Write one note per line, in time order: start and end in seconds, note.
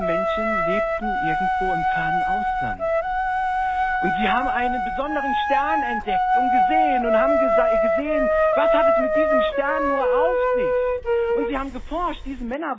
0.00 1.00 E5
1.00 2.75 F#5
2.78 3.01 E5
3.01 5.01 F#5
5.02 6.02 G#5
6.05 7.02 F#5
7.02 8.02 E5
8.03 8.52 D#5
8.52 9.00 E5
9.00 9.50 D#5
9.51 9.99 C#5
9.99 10.99 B4
11.04 11.54 A#4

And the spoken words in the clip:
Menschen lebten irgendwo im fernen Ausland. Und sie haben einen besonderen Stern entdeckt und gesehen und haben gesehen, was hat es mit diesem Stern nur auf sich? Und sie haben geforscht, diese Männer